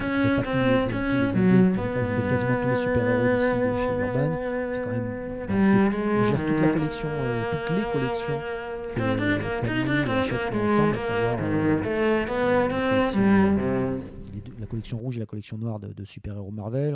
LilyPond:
\new Staff \with { instrumentName = "cello" } { \time 4/4 \tempo 4 = 137 cis'4 c'4 cis'4 fis4 | b1~ | b1~ | b8 g4 gis4 dis4 ais8~ |
ais1~ | ais8 c'8 d'8 ais8 dis'8 d'8 c'8 ais8 | gis4 ais4 dis4 a4 | b4 c'4 g4 c4 | }